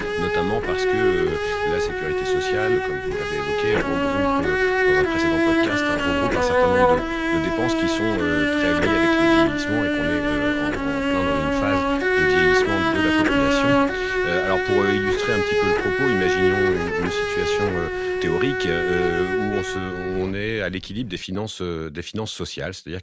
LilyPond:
\new Staff \with { instrumentName = "cello" } { \time 4/4 \tempo 4 = 95 gis'4 fis'4 gis'4 fis'4~ | fis'4 gis'4 cis'4 fis'4 | e'4 d'8 cis'8 b4 e'4~ | e'4 d'4 e'4 d'4~ |
d'4 cis'2 fis'4 | e'8 dis'8 cis'4 fis'2 | gis'4 fis'4. gis'16 a'16 gis'4 | fis'1 | }